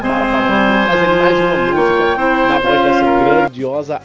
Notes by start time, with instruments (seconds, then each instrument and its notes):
0.00 bassoon G#3, clarinet C4, oboe C5, flute G#5
0.47 bassoon G3
0.88 bassoon F3, clarinet F4
1.72 bassoon A#3, oboe C#5, flute G5
2.16 bassoon C4, clarinet E4, oboe C5
2.62 bassoon C#4, clarinet F4, flute F5
3.05 oboe A#4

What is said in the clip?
Mara Pavanelli. Vou trazer mais uma música na voz dessa grandiosa